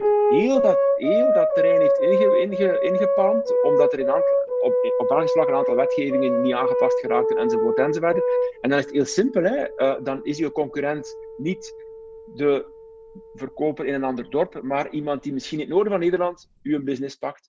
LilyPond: \new Staff \with { instrumentName = "horn" } { \time 4/4 \tempo 4 = 121 gis'4 cis''4 dis''4 cis''4 | c''4 cis''2 b'4 | cis''4 b'2.~ | b'16 cis''4 b'4 a'4.~ a'16~ |
a'16 b'4 a'2~ a'8.~ | a'1~ | a'1~ | a'1 | }